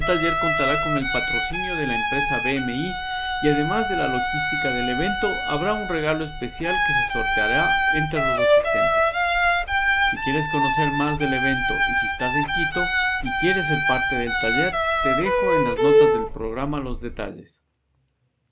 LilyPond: \new Staff \with { instrumentName = "violin" } { \time 4/4 \tempo 4 = 118 e''2 fis''4 gis''4~ | gis''4 fis''2.~ | fis''1~ | fis''4 gis''4 g''2 |
e''8 d''8 e''4 f''4 g''4 | a''2 g''2 | a''8 g''8 fis''4 g''2 | fis''4 e''4 b'4 a'4 | }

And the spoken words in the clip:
taller contará con el patrocinio de la empresa BMI y además de la logística del evento habrá un regalo especial que se sorteará entre los asistentes. Si quieres conocer más del evento y si estás en Quito y quieres ser parte del taller, te dejo en las notas del programa los detalles.